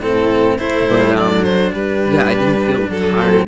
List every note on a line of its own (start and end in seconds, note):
0.00 0.58 A2
0.00 0.58 C4
0.00 0.59 E4
0.00 0.57 A4
0.57 0.88 A3
0.57 1.15 E4
0.57 1.72 A4
0.57 1.15 C5
0.88 1.14 G3
1.14 1.71 F#3
1.14 3.17 D4
1.14 1.43 D5
1.43 1.71 C5
1.72 2.87 G3
1.72 2.87 G4
1.72 2.89 B4
2.89 3.45 F#3
2.89 3.45 A4
3.18 3.45 C4